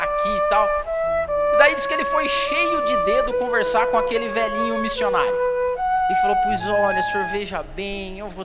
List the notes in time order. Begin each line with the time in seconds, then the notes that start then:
0.00 D5
0.85 E5
1.27 D5
1.64 C#5
2.46 D5
3.30 B4
4.13 C#5
4.95 B4
5.75 F#5
6.59 G#5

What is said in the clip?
aqui e tal. E daí diz que ele foi cheio de dedo conversar com aquele velhinho missionário e falou: Pois olha, senhor, veja bem, eu vou